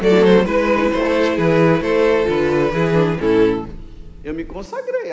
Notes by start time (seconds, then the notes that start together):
0.00 F#3 A3 A4 D5
0.24 C5
0.45 G#3 E4 B4
0.92 A3 C5
1.04 A4
1.35 E3 G#4 B4
1.80 A3 A4 C5
2.25 D3 F4 B4
2.72 E3 E4 G#4
2.93 D4
3.19 A2 C#4 E4 A4